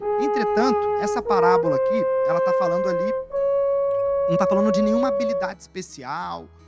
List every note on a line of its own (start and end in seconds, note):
0.00 1.24 G#4
1.26 1.63 A#4
1.63 3.27 C5
3.30 5.54 C#5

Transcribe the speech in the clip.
Entretanto, essa parábola aqui, ela está falando ali, não está falando de nenhuma habilidade especial,